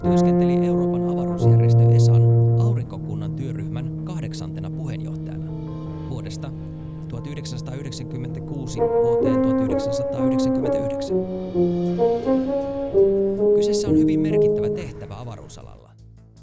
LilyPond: \new Staff \with { instrumentName = "tuba" } { \time 4/4 \tempo 4 = 130 f2. ais,4~ | ais,2 dis2~ | dis1~ | dis1~ |
dis2. ais4 | c'4 cis'4 c'4 cis'4 | fis4 f4 ais8 c'8 cis'4 | g4 gis4 dis4 gis4 | }